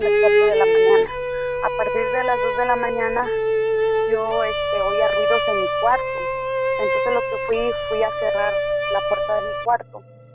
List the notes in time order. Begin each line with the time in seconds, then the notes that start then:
0.00 G#4
0.51 A4
1.07 B4
3.23 A4
4.31 D5
5.91 C5
7.54 D5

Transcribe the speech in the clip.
las 4 de la mañana. A partir de las 2 de la mañana, yo este, oía ruidos en mi cuarto. Entonces lo que fui, fui a cerrar la puerta de mi cuarto